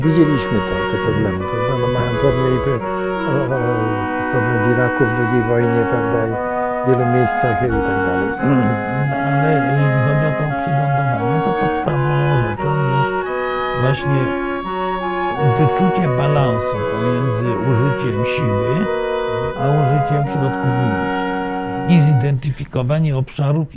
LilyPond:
<<
  \new Staff \with { instrumentName = "flute" } { \time 4/4 \tempo 4 = 86 cis''2 d''8 cis''4.~ | cis''4 b'2. | cis''4 dis''4 f''4 fis''4~ | fis''4 f''4 dis''4 f''4 |
fis''4 gis''4 ais''4 gis''4~ | gis''4 ais''8 gis''8 fis''4 dis''4 | cis''2 dis''2 | f''4 fis''2. | }
  \new Staff \with { instrumentName = "oboe" } { \time 4/4 ais'2 b'2 | ais'4 fis'2.~ | fis'2 gis'4 fis'4 | gis'1 |
cis''4 b'4 ais'4 dis''4 | cis''2.~ cis''8 b'8~ | b'4 ais'4 b'2~ | b'4 ais'2. | }
  \new Staff \with { instrumentName = "clarinet" } { \time 4/4 fis'2. gis'4 | fis'8 e'8 dis'2. | cis'4 b2 cis'4 | gis4 cis'4 gis4 cis'4~ |
cis'8 dis'8 f'4 fis'2 | f'4 fis'8 f'8 fis'2 | gis'4 fis'2. | gis'4 cis'2. | }
  \new Staff \with { instrumentName = "bassoon" } { \time 4/4 fis2 b4 e4 | fis4 b,2. | ais4 b4 gis4 ais4 | c'4 cis'4 c'4 cis'4 |
ais4 gis4 fis4 b4 | cis'4 fis4 ais4 b4 | e4 fis4 b4 ais4 | gis4 fis2. | }
>>